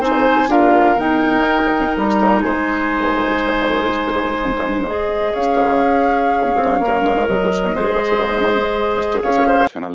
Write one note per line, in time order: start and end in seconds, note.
0.00 0.47 C4
0.00 0.48 D#4
0.00 0.48 C5
0.00 0.51 G#5
0.47 0.95 D4
0.47 0.96 F4
0.47 2.44 A#4
0.47 0.99 F5
0.99 4.86 D#4
0.99 1.96 D#4
0.99 1.95 G5
1.97 2.43 G3
1.97 2.41 A#5
2.41 5.33 G#3
2.41 5.32 C5
2.41 4.83 G#5
4.86 6.79 G#4
4.86 5.34 D#5
5.32 6.55 C#4
5.32 7.74 C#5
5.32 7.27 F5
6.55 6.79 C4
6.79 7.02 A#3
6.79 7.76 A#4
7.02 7.26 G#3
7.27 7.75 F#3
7.27 9.21 D#5
7.74 9.20 G#3
7.74 9.67 G#4
7.74 9.20 C5
9.22 9.67 C#4
9.22 9.47 C#5
9.22 9.67 F5
9.47 9.67 C5